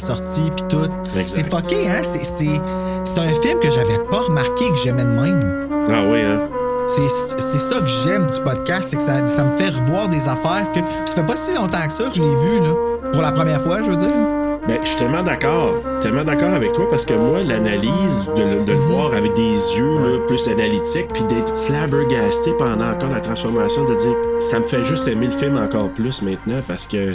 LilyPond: \new Staff \with { instrumentName = "bassoon" } { \time 4/4 \tempo 4 = 74 fis2 f4 fis4 | ais4 b4 cis'4 d'4 | b4 c'2 d'4 | dis'2. ais4 |
c'4 d'4 dis'4 ais8 c'8 | d'8 ais8 dis8 f8 g8 dis8 ais4~ | ais2 a4 ais4 | f4 ais4. c'8 cis'4 | }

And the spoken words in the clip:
sorti, puis tout. C'est fucké, hein? C'est- C'est c'est un film que j'avais pas remarqué que j'aimais de même. Ah oui, hein? C'est c'est ça que j'aime du podcast, c'est que ça, ça me fait revoir des affaires que. ça fait pas si longtemps que ça que je l'ai vu, là. Pour la première fois, je veux dire. Ben, je suis tellement d'accord. Tellement d'accord avec toi parce que moi, l'analyse, de, le- de le voir avec des yeux là, plus analytiques, puis d'être flabbergasté pendant encore la transformation, de dire ça me fait juste aimer le film encore plus maintenant parce que